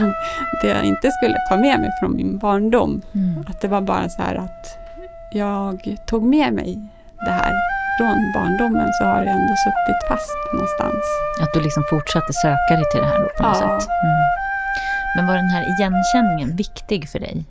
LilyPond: \new Staff \with { instrumentName = "flute" } { \time 4/4 \tempo 4 = 117 e''2 fis''2 | e''1~ | e''1~ | e''2 f''4 g''4 |
gis''8 g''8 f''4 g''4 f''8 dis''8 | d''2.~ d''8 dis''8 | f''4 d''4 dis''4 f''4 | g''2. f''4 | }